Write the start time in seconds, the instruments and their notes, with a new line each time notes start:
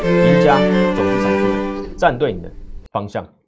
0.00 cello F3, violin A4 C5
0.06 viola F4
0.24 viola D#4
0.47 cello F#3, viola D4, violin D5
0.71 violin C5
0.93 cello G3, violin G4 B4